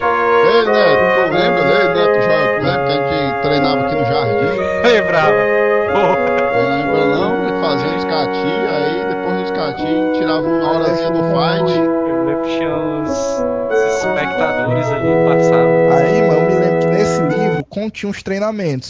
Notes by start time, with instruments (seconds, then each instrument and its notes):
0.00 tuba A#3, trombone F4, horn A#4, trumpet C#5
0.64 tuba G#3, trombone F#4, horn C5, trumpet D#5
0.99 tuba F#3
1.29 tuba F3, trombone G#4, horn C#5, trumpet F5
1.64 tuba F#3
1.93 tuba G#3, horn C5, trumpet D#5
2.60 tuba C#3, horn C#5, trumpet F5
3.24 tuba C#4
3.58 tuba C4
3.91 tuba A#3, trombone A#4
4.24 tuba G#3
4.54 tuba F#3, trumpet D#5
5.21 tuba G#3, trombone G#4, horn C5
5.84 tuba C#4, horn C#5, trumpet F5
6.16 tuba B3
6.52 tuba A#3, trombone C#4
6.86 tuba G#3, horn B4
7.17 tuba F#3, horn A#4, trumpet F#5
9.76 tuba D#4, trombone F#4, horn B4
10.41 trombone E4, tuba E4, trumpet G#5
11.08 tuba E3
11.73 tuba E4
12.72 tuba D#4
13.05 tuba C#4, horn C#5
13.36 tuba B3
13.69 tuba A3, trumpet F#5
14.02 tuba F#3, trombone D#4
14.17 trombone C#4
14.35 tuba B3, trombone D#4
14.65 tuba B2, horn B4, trumpet E5
14.83 horn A4
14.98 tuba E3, trombone B3, horn G#4
17.28 horn A4, trumpet F#5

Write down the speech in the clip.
Ei, Neto, tu lembra? Ei, Neto, Joel, tu lembra que a gente treinava aqui no jardim? Lembrava. Porra. Não lembra não? A gente fazendo os cati, aí depois dos cati, tirava uma horazinha do concluir. fight. Eu lembro que tinha os, os espectadores ali, passava. Aí, mano, eu me lembro que nesse livro continha uns treinamentos.